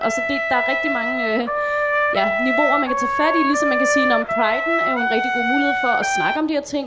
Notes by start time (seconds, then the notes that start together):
0.00 E5
1.46 D5
2.15 E5
2.86 C#5
3.53 D5
4.27 E5
4.96 F#5
6.02 G5